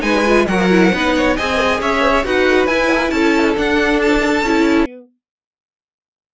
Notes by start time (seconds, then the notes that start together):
0.00 G#3 D#4 B4 G#5
0.26 F4
0.47 F#3 F#4 A#4 F#5
0.70 E4
0.92 B3 D#4 B4
1.16 C#5
1.36 C4 G#4 D#5 G#5
1.80 C#4 C#5 E5
2.24 D#4 F#4 B4 F#5
2.66 E4 G#5
3.10 C#4 A4 A5
3.56 D4 F#5
4.00 A5
4.42 C#4 E4